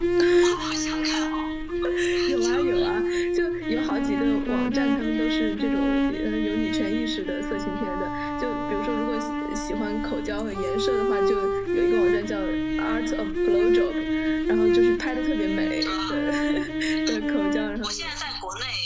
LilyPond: \new Staff \with { instrumentName = "viola" } { \time 4/4 \tempo 4 = 108 f'4 dis'2 f'4~ | f'2~ f'8 dis'8 cis'4 | b8 cis'8 dis'4 cis'4 dis'4~ | dis'4 d'2.~ |
d'2. g'4~ | g'4 f'4 dis'2 | f'4 dis'4 f'4 dis'4~ | dis'4 d'4 dis'4 d'4 | }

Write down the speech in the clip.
我好想看哦。有啊有啊，就有好几个网站，他们都是这种呃有女权意识的色情片的。就比如说，如果喜喜欢口交和颜色的话，就有一个网站叫 Art of Blowjob，然后就是拍的特别美的的 口交，然后我现在在国内